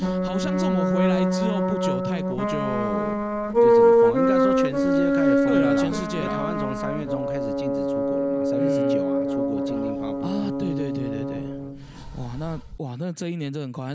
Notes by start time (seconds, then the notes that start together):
0.00 F#3
2.36 G#3
3.53 A#3
4.12 C4
4.70 C#4
5.89 G#3
7.03 C#3